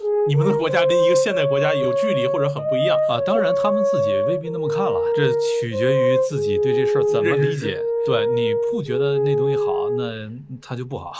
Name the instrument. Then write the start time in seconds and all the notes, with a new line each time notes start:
horn
0.00 G#4
0.33 A#4
0.67 C5
1.28 C#5
2.55 D#5
3.14 C#5
4.43 A#4
5.71 C5
6.30 G#4
7.61 A#4
8.85 G#4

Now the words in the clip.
你们的国家跟一个现代国家有距离或者很不一样啊！当然，他们自己未必那么看了，这取决于自己对这事儿怎么理解。对，你不觉得那东西好，那它就不好。